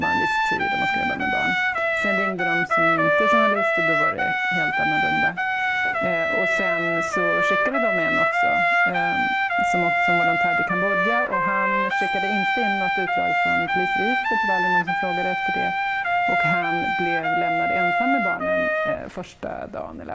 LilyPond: \new Staff \with { instrumentName = "trumpet" } { \time 4/4 \tempo 4 = 101 a''4 g''4 fis''4 e''4 | fis''8 e''8 d''4 e''4 fis''4 | g''4 fis''4 e''2 | d''4 e''4 f''4 g''4 |
f''2 d''4 c''4 | g''2 f''4 g''4 | a''4 g''2 f''4 | g''4 f''2 dis''4 | }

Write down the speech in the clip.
vara en viss tid om man ska jobba med barn. Sen ringde de som inte journalist och då var det helt annorlunda. Eh, och sen så skickade de en också eh, som åkte som volontär till Kambodja och han skickade inte in något utdrag från polisregistret, det var aldrig någon som frågade efter det. Och han blev lämnad ensam med barnen eh, första dagen eller